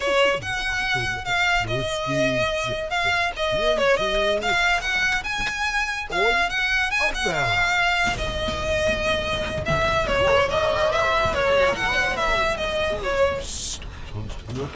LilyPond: \new Staff \with { instrumentName = "violin" } { \time 4/4 \tempo 4 = 143 cis''4 fis''2 f''4 | dis''2. f''4 | dis''4 cis''8 dis''4 f''4 fis''8~ | fis''8 gis''2 f''4 fis''8~ |
fis''8 gis''8 fis''8 f''2 dis''8~ | dis''2. e''4 | cis''4 dis''4 e''4 cis''4 | fis''4 e''4 dis''4 cis''4 | }